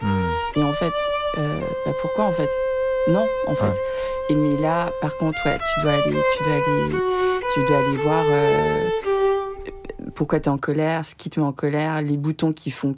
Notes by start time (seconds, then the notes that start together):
0.00 A#4
0.54 D5
1.60 C5
5.32 F5
5.59 E5
5.84 D5
6.13 C5
6.36 B4
6.92 F#4
7.41 B4
7.96 A4
9.03 G4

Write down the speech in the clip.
Mm. Et en fait, euh, bah pourquoi en fait? Non, en fait. Ouais. Et mais là, par contre, ouais, tu dois aller, tu dois aller, tu dois aller voir euh, pourquoi tu es en colère, ce qui te met en colère, les boutons qui font